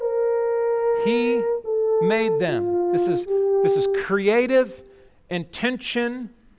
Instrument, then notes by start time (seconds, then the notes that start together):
horn
0.00 A#4
1.64 A4
2.47 F4
3.25 G4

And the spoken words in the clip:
He made them. This is, this is creative intention,